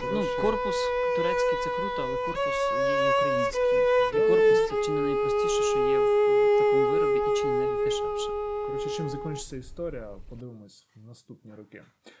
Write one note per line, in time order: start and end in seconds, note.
0.00 2.34 B4
2.34 3.52 C#5
3.53 4.12 B4
4.12 4.70 A4
4.70 9.40 G#4